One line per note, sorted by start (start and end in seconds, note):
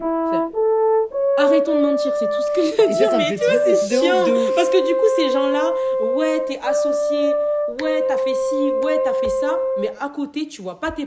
0.00 0.52 E4
0.53 1.09 A4
1.11 1.65 C#5
1.65 2.76 D5
2.78 3.33 E5
3.37 3.89 D5
3.89 6.64 C5
6.64 7.75 D5
7.77 9.98 C5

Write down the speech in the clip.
Enfin, arrêtons de mentir, c'est tout ce que je veux dire, ça mais tu vois, c'est de ouf, chiant. de ouf. Parce que du coup, ces gens-là, ouais, t'es associé, ouais, t'as fait ci, ouais, t'as fait ça, mais à côté, tu vois pas tes